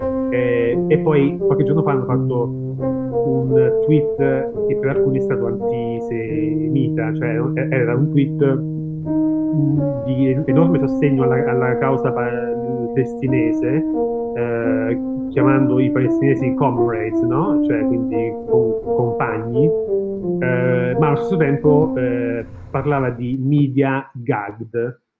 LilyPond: \new Staff \with { instrumentName = "tuba" } { \time 4/4 \tempo 4 = 86 c'4 f4 g4 c4 | c'8 ais8 a4 ais8 gis8 g4 | ais4 dis2.~ | dis4 dis'4 cis'4 c'4 |
ais2. dis'4 | ais4 c'4 d'4 e'8 c'8 | f'8 e'8 d'8 c'8 ais8 a8 ais4 | a8 g8 f4 ais4 c'4 | }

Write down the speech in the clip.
eh, e poi qualche giorno fa hanno fatto un tweet che per alcuni è stato antisemita, cioè era un tweet mm, di enorme sostegno alla, alla causa palestinese, eh, chiamando i palestinesi comrades, no? cioè quindi con, compagni, eh, ma allo stesso tempo eh, parlava di media gagged,